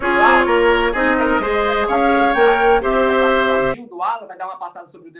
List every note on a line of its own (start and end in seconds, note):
0.00 0.22 C#4
0.00 0.95 F4
0.00 0.46 G#4
0.00 0.92 C#5
0.24 0.46 C4
0.46 0.93 A#3
0.46 0.92 A#4
0.92 1.39 C4
0.92 1.41 D#4
0.92 1.16 G#4
0.92 1.86 D#5
1.18 1.41 A#4
1.39 1.86 G#3
1.39 2.35 G#4
1.39 1.87 C5
1.87 2.35 C#4
1.87 2.81 C#5
1.87 2.34 F5
2.34 2.81 A#3
2.34 2.81 A#4
2.34 2.81 G5
2.81 3.74 C4
2.81 3.74 G4
2.81 3.74 C5
2.81 3.74 E5